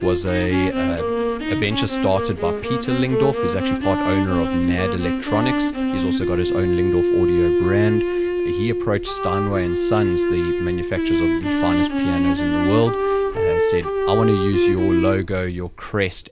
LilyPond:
\new Staff \with { instrumentName = "viola" } { \time 4/4 \tempo 4 = 126 f'8 dis'8 cis'8 c'8 ais4 dis'8 cis'8 | c'8 ais8 gis8 ais8 c'8 a8 ais8 c'8 | d'4 c'4 ais8 c'8 d'4 | c'4 f'2.~ |
f'2. g'4 | f'2. e'4 | d'4 cis'4 d'4 g'4 | a'4 g'4. f'8 e'4 | }